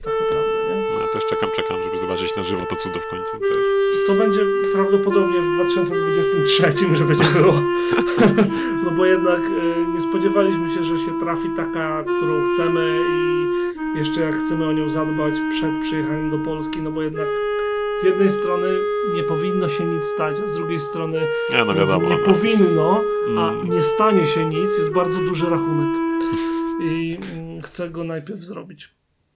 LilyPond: \new Staff \with { instrumentName = "clarinet" } { \time 4/4 \tempo 4 = 71 a'1 | g'2 f'4 g'4 | f'2 e'2~ | e'2~ e'16 f'4.~ f'16~ |
f'16 dis'2.~ dis'8.~ | dis'16 gis'2.~ gis'8.~ | gis'4 ais'4 gis'2 | a'4 gis'8 fis'8 e'2 | }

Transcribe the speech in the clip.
tak naprawdę, nie? No, Ja też czekam, czekam, żeby zobaczyć na żywo to cudo w końcu też. To będzie prawdopodobnie w 2023, że będzie było. no bo jednak y, nie spodziewaliśmy się, że się trafi taka, którą chcemy i jeszcze jak chcemy o nią zadbać przed przyjechaniem do Polski, no bo jednak z jednej strony nie powinno się nic stać, a z drugiej strony Ja, no wiadomo. nie no. powinno, a Mm. nie stanie się nic, jest bardzo duży rachunek. I mm, chcę go najpierw zrobić.